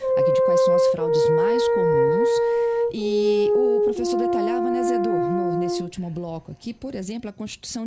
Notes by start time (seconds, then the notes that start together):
0.00 C5
0.97 A#4
2.97 G#4
3.95 F4